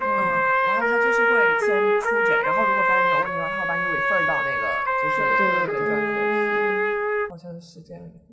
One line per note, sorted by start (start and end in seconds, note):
0.00 0.80 C5
0.80 1.61 A#4
1.61 2.02 G#4
2.04 2.43 A#4
2.43 3.24 C5
3.24 4.86 C#5
4.86 5.67 C5
5.67 7.29 G#4